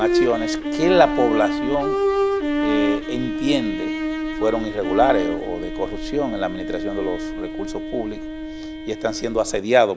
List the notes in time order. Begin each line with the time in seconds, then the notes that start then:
0.00 F4
0.31 D#4
0.62 D4
1.81 G4
2.40 D4
3.01 D#4
4.82 D4
5.40 D#4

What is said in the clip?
acciones que la población eh, entiende fueron irregulares o de corrupción en la administración de los recursos públicos y están siendo asediados